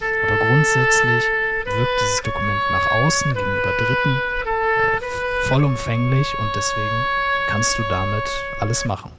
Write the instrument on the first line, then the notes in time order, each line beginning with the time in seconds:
oboe
0.00 A4
1.65 B4
2.23 C#5
3.34 B4
4.44 A4
5.01 B4
5.58 C#5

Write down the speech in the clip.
Aber grundsätzlich wirkt dieses Dokument nach außen gegenüber Dritten äh, vollumfänglich und deswegen kannst du damit alles machen.